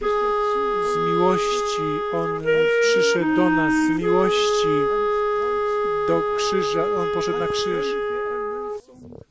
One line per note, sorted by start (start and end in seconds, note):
0.01 2.41 G#4
2.43 3.19 A#4
3.19 3.99 D#4
4.00 8.80 G#4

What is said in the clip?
Z miłości On przyszedł do nas, z miłości do krzyża. On poszedł na krzyż.